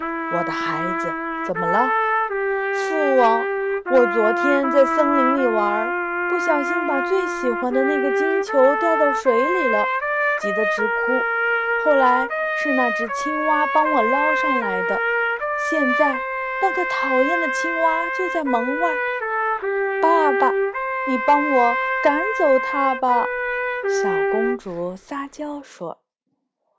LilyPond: \new Staff \with { instrumentName = "trumpet" } { \time 4/4 \tempo 4 = 78 e'2 a'4 g'4~ | g'4 f'4 e'4 f'4~ | f'2 g'4 a'4 | c''4 d''8 dis''8 ais'2 |
dis''4 cis''4 c''4 ais'4 | d''4 c''2. | b'4 a'8 g'4. c''4~ | c''2 b'4 g'4 | }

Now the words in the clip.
：“我的孩子怎么了？”父王，我昨天在森林里玩，不小心把最喜欢的那个金球掉到水里了，急得直哭。后来是那只青蛙帮我捞上来的。现在那个讨厌的青蛙就在门外。爸爸，你帮我赶走它吧。小公主撒娇说